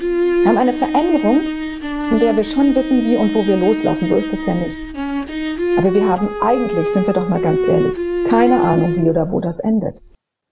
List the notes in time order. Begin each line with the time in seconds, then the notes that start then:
0.00 F4
0.60 D#4
1.81 D4
2.41 D#4
4.94 C#4
5.28 D#4
5.57 F4
5.85 F#4
6.17 G#4
7.34 F#4
7.95 F4